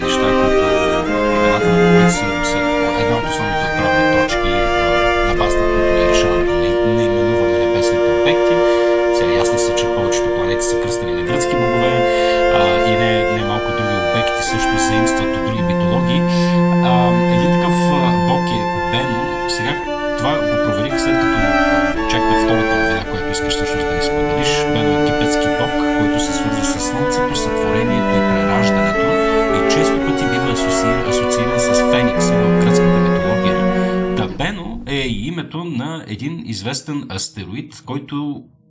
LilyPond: <<
  \new Staff \with { instrumentName = "violin" } { \time 4/4 \tempo 4 = 56 dis''4 f''2 g''4 | f''4 dis''4 d''2~ | d''2~ d''8 f''4.~ | f''8 g''2 a''4.~ |
a''2.~ a''8 g''8~ | g''8 a''8 g''8 fis''2~ fis''8~ | fis''2 e''2 | fis''8 e''8 d''4. cis''4. | }
  \new Staff \with { instrumentName = "violin" } { \time 4/4 g'4 c''8 gis'8 ais'4. c''8 | d''4 c''4 ais'2~ | ais'2~ ais'8 c''4.~ | c''8 d''4 c''2~ c''8~ |
c''2~ c''8 d''4 e''8~ | e''8 cis''4 a'2~ a'8~ | a'4 b'2 a'8 g'8 | fis'2 gis'4 fis'4 | }
  \new Staff \with { instrumentName = "viola" } { \time 4/4 dis'2 d'4 dis'4 | f'1~ | f'1~ | f'4. e'4 f'4.~ |
f'2.~ f'8 e'8 | d'8 e'4 d'2~ d'8~ | d'2. cis'4~ | cis'4 b2 ais4 | }
  \new Staff \with { instrumentName = "cello" } { \time 4/4 c'8 ais8 gis8 f8 ais4 dis4 | ais4 a4 ais2~ | ais2~ ais8 a4.~ | a8 ais4 c'4 f4.~ |
f4. f'4 d'4 cis'8~ | cis'8 a4 d'4 d4 d'8~ | d'8 cis'8 b8 a8 g4 a4 | ais4 b4 f4 fis4 | }
>>